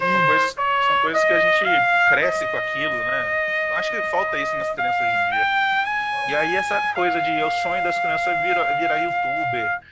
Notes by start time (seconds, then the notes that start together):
0.00 C5
0.57 C#5
1.13 D#5
1.64 F5
2.21 D#5
4.77 F5
5.31 G5
5.85 G#5
6.95 F5